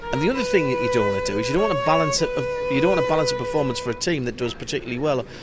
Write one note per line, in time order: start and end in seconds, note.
0.00 0.31 A#4
0.33 1.56 B4
1.56 2.18 C#5
2.18 4.03 B4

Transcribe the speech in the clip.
And the other thing that you don't want to do is you don't want to balance a, you don't want to balance a performance for a team that does particularly well